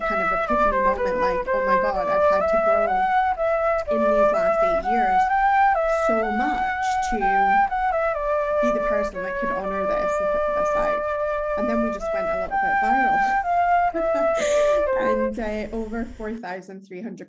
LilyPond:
\new Staff \with { instrumentName = "flute" } { \time 4/4 \tempo 4 = 125 e''4 d''8 c''8 b'4 c''4 | d''4 e''4 fis''4 e''4 | d''4 e''4 fis''4 g''4 | e''4 fis''2 g''4 |
fis''8 e''8 d''2 cis''4 | d''1~ | d''4 e''4 g''2 | f''4 e''4 d''4 c''4 | }